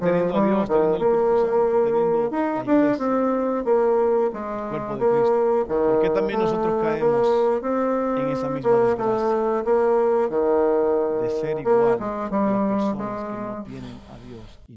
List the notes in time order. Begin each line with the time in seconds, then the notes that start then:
0.00 F3
0.32 G3
0.67 D#3
0.98 A#3
2.30 D#4
2.65 D4
2.98 C4
3.64 A#3
4.33 G#3
4.98 A#3
5.68 D#3
6.31 A3
6.99 A#3
7.61 C4
8.63 A#3
8.97 A3
9.65 A#3
10.29 D#3
11.63 A#3
11.99 G#3
12.30 G3
12.97 G#3